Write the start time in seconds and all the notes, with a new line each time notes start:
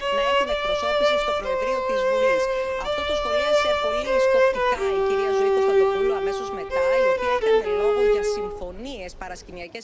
0.00 C#5
0.46 D5
1.43 C5
2.84 D5
4.05 C5
4.53 B4
4.77 G4
6.70 C5
7.17 B4
7.41 A4
7.64 G#4